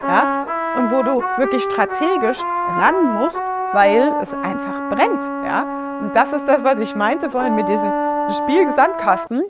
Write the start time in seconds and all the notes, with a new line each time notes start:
0.01 C#4
0.46 E4
1.20 F#4
1.42 G4
1.89 F#4
2.37 F4
2.87 E4
3.34 F#4
3.81 D4
4.26 C#4
7.41 D4
8.80 E4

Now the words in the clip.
Ja? und wo du wirklich strategisch ran musst, weil es einfach brennt. Ja? Und das ist das, was ich meinte vorhin mit diesem Spiel Sandkasten.